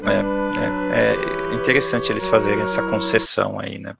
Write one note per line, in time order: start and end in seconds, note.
0.00 0.54 G3
0.00 1.06 D4
0.00 1.07 B4
0.00 2.18 B4
0.54 1.08 F#3
1.06 2.17 E3
1.06 2.15 G4
1.06 3.25 C#5
2.17 3.26 F#3
2.17 2.70 F#4
2.17 3.26 A#4
2.70 3.25 E4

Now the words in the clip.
É, é, é interessante eles fazerem essa concessão aí, né?